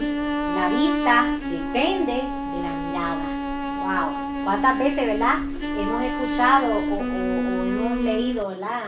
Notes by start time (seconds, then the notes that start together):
0.00 D4
1.40 C#4
5.60 D4
6.99 B3